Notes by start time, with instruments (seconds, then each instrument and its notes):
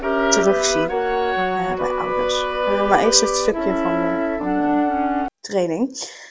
0.00 bassoon C#4, clarinet G4, oboe A#4, flute E5
0.46 bassoon B3, oboe B4
0.87 bassoon A#3, clarinet F#4, oboe C#5, flute F#5
1.36 bassoon F#3
1.76 bassoon B3, oboe B4, flute D5
2.66 clarinet G4
3.50 bassoon C#4, clarinet E4, oboe A4, flute E5
4.38 bassoon D4, clarinet D4, flute F#5
4.86 clarinet C#4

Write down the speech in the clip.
terugzie uh, bij ouders. Uh, maar eerst het stukje van de, van de training.